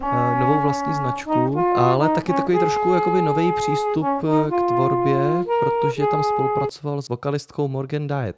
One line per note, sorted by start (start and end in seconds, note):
0.00 1.24 C#4
1.25 1.49 D#4
1.52 1.97 F4
1.97 2.21 D#4
2.24 2.49 C#4
2.52 3.97 G#4
3.97 4.21 C#4
4.24 4.47 D#4
4.47 5.45 F4
5.45 5.95 A#4
5.95 6.69 G#4